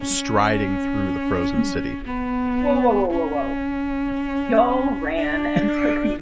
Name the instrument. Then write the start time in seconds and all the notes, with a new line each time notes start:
viola
0.00 C#4
2.05 B3
3.11 C#4
5.15 D4